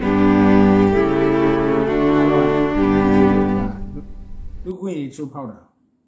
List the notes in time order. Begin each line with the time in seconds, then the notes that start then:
0.00 G2 B3 D4 G4
0.91 C#3 A3 E4
1.85 D3 D4 F#4
2.75 G2 B3 G4